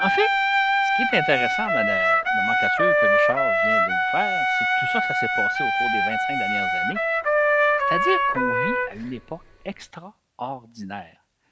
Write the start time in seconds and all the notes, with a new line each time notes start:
0.00 G5
1.11 F#5
1.67 E5
2.25 F#5
2.77 D5
3.36 E5
3.88 F#5
5.55 G5
6.10 F#5
6.95 E5
7.24 D5
7.79 C#5
8.35 B4